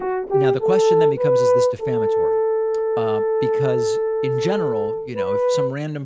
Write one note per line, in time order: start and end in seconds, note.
0.00 0.28 F#4
0.29 0.59 G4
0.59 1.16 A4
1.16 1.75 B4
1.79 5.14 A4
5.14 5.73 B4